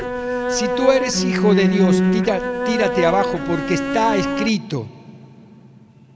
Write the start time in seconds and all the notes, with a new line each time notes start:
0.00 B3
1.13 F#3
2.24 B3
3.37 C#4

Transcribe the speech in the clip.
Si tú eres hijo de Dios, tírate abajo porque está escrito.